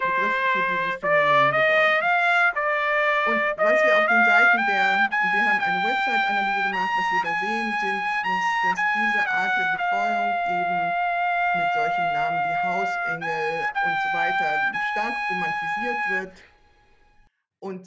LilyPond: \new Staff \with { instrumentName = "trumpet" } { \time 4/4 \tempo 4 = 118 c''2 d''4 dis''4 | f''4 d''2 dis''4 | f''4 g''4 gis''4 g''4~ | g''4~ g''16 ais''4 gis''4.~ gis''16~ |
gis''16 ais''4 gis''4 fis''4 f''8.~ | f''1~ | f''2 gis''4 g''4~ | g''4 gis''2. | }